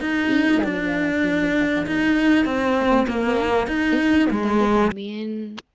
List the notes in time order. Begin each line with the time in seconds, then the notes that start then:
0.00 D#4
0.63 D4
1.86 D#4
2.45 C4
3.08 A#3
3.67 D#4
4.30 G#3